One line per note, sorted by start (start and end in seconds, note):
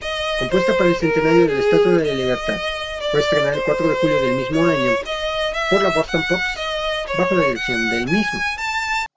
0.01 0.50 D#5
0.50 1.00 C5
1.01 1.48 A#4
1.48 1.98 G#4
2.04 3.00 D#5
3.00 3.50 D5
3.52 4.52 C5
4.52 5.03 C#5
5.05 5.53 D#5
5.53 6.04 E5
6.08 6.55 F#5
6.55 7.06 D#5
7.07 7.55 C#5
7.55 8.05 F#5
8.07 8.57 G#5
8.57 9.06 A5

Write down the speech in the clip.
compuesta para el centenario del Estatua de la Libertad. Fue estrenada el 4 de julio del mismo año por la Boston Pops bajo la dirección del mismo.